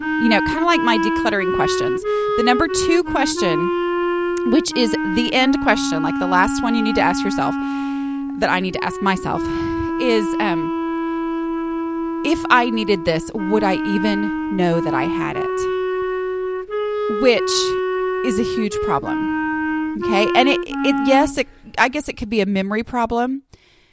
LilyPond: \new Staff \with { instrumentName = "clarinet" } { \time 4/4 \tempo 4 = 90 dis'4 e'4 fis'4 gis'4 | fis'8 dis'8 f'2 dis'4 | cis'1~ | cis'4 fis'4 e'2~ |
e'1 | dis'2 e'4 fis'4~ | fis'4 gis'4 fis'2 | gis'8 dis'4. f'4 cis'4 | }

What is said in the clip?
You know, kind of like my decluttering questions. The number two question, which is the end question, like the last one you need to ask yourself, that I need to ask myself, is um, if I needed this, would I even know that I had it? which is a huge problem. Okay. And it, it yes, it, I guess it could be a memory problem,